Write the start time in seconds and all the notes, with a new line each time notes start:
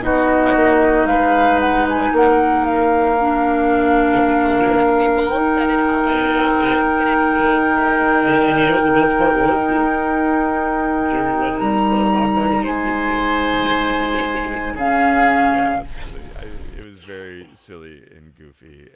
0.00 B3 D#4 F#4 D#5
0.55 A#3
1.05 G#3 B4 F5
1.59 F#5
1.89 G#5
2.12 A#3 A#4 F#5
2.65 F5
3.20 D4
5.28 D#4 G5
7.38 D#3
9.52 D#4
11.59 G3 A#5
12.63 G#3 C5 G#5
14.74 C#3 C#4 G#4 F5